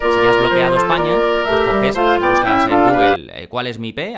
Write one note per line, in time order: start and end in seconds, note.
0.00 0.51 A#3
0.00 1.47 F4
0.00 0.72 A#4
0.00 0.47 D5
0.49 0.96 F3
0.49 0.97 C5
0.76 0.96 A4
0.96 1.44 A#3
0.96 1.94 A#4
0.96 1.44 D5
1.44 1.70 A3
1.44 1.95 G4
1.44 1.93 E5
1.70 1.94 G3
1.94 2.18 A3
1.94 2.43 F4
1.94 2.18 C5
1.94 2.20 F5
2.20 2.44 B3
2.20 2.45 D5
2.20 2.69 G5
2.43 2.67 C#4
2.43 2.67 E4
2.43 2.69 E5
2.67 3.16 D4
2.67 2.91 F4
2.67 2.92 A4
2.67 3.16 F5
2.92 3.16 G4
2.92 3.16 B4